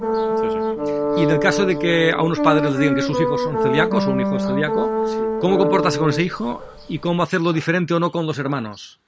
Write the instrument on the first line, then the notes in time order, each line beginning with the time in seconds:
bassoon
0.00 A3
0.75 D3
2.35 D4
2.72 C#4
3.10 B3
3.52 A3
3.89 G3
4.64 A3
5.44 D3